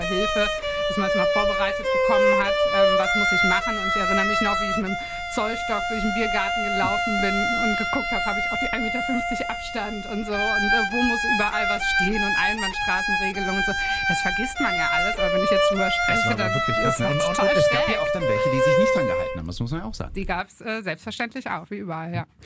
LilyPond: \new Staff \with { instrumentName = "violin" } { \time 4/4 \tempo 4 = 99 dis''4 d''2 c''4 | d''4 f''4 e''2 | f''1~ | f''1~ |
f''4 g''4 gis''4 f''8 g''8 | gis''8. ais''16 gis''4 g''2 | f''4 d''4 f''4 e''4 | d''2 c''2 | }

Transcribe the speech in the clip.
Hilfe, dass man es mal vorbereitet bekommen hat, ähm, was muss ich machen. Und ich erinnere mich noch, wie ich mit dem Zollstock durch den Biergarten gelaufen bin und geguckt habe, habe ich auch die 1,50 Meter Abstand und so und äh, wo muss überall was stehen und Einbahnstraßenregelungen und so. Das vergisst man ja alles, aber wenn ich jetzt drüber spreche, das war dann wirklich krass. ist Und, und, und es gab ja auch dann welche, die sich nicht dran gehalten haben, das muss man ja auch sagen. Die gab es äh, selbstverständlich auch, wie überall, ja.